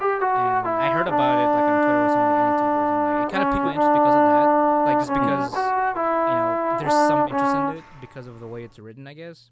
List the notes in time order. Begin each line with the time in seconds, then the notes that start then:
0.00 G4
0.20 F#4
0.64 E4
1.09 D4
3.33 C#4
3.74 D4
5.06 C#4
5.55 F#4
5.95 E4
6.85 D4
7.30 C#4